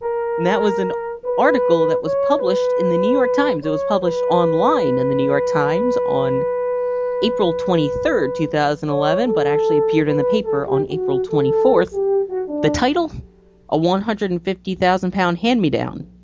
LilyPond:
\new Staff \with { instrumentName = "horn" } { \time 4/4 \tempo 4 = 149 ais'2. b'4~ | b'4 cis''4 b'2~ | b'4 cis''4 b'2~ | b'1~ |
b'1~ | b'2 cis''4 a'4~ | a'4 b'4 a'8 g'8 fis'4 | a'4. g'4 fis'8 d'4 | }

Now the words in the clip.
And that was an article that was published in the New York Times. It was published online in the New York Times on April 23rd, 2011, but actually appeared in the paper on April 24th. The title? A 150,000 pound hand me down.